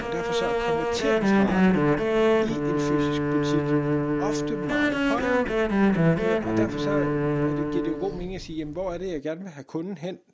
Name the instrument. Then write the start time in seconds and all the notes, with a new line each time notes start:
cello
0.00 A#3
0.99 A3
1.21 G3
1.50 F#3
1.74 D3
1.97 A3
2.48 D3
4.69 D4
4.92 C#4
5.20 B3
5.48 A3
5.69 G3
5.95 E3
6.17 A3
6.43 A2
6.68 D3